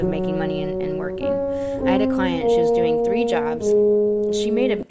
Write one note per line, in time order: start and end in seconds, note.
0.00 1.19 F#3
1.19 1.79 C#4
1.80 2.40 C4
2.40 3.59 A#3
3.59 4.79 G#3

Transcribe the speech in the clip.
of making money and, and working. I had a client, she was doing three jobs. She made a